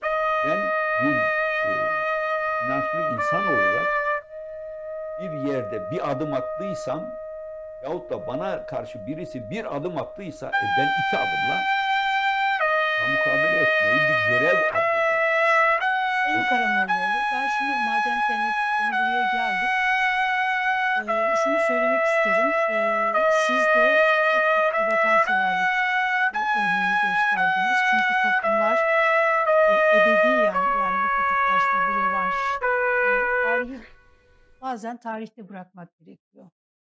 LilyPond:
\new Staff \with { instrumentName = "trumpet" } { \time 4/4 \tempo 4 = 57 dis''2. d''4 | dis''1~ | dis''2 g''2 | dis''2 e''4 fis''4 |
gis''2 fis''2 | e''2 dis''4. e''8 | fis''4 gis''4 fis''4 e''4 | dis''4 cis''2 b'4 | }